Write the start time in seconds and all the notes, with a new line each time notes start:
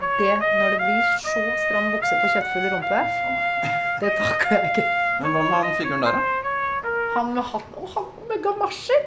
0.00 C#5
0.40 D#5
0.79 F5
1.23 D#5
2.01 F5
2.41 F#5
2.81 F5
4.02 D#5
4.43 F5
5.22 C#5
5.62 D#5
5.83 C#5
6.04 C5
6.43 C#5
6.83 A#4